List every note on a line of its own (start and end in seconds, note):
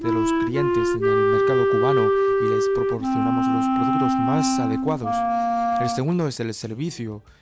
0.00 0.50 E4
0.51 0.99 F4
0.99 2.97 G4
2.97 4.97 C4
5.01 5.99 A#3